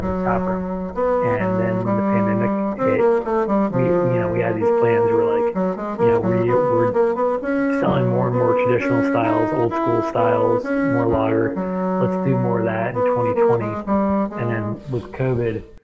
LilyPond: \new Staff \with { instrumentName = "bassoon" } { \time 4/4 \tempo 4 = 130 fis2 b4 fis4 | g2 c'8 ais8 a8 g8 | f2 ais2 | fis8 gis8 ais8 fis8 b4 ais8 b8 |
cis'4 fis4 b4 cis'4 | dis'4 e'4 b4 cis'4 | cis4 fis2. | b4 ais8 gis8 g4 gis4 | }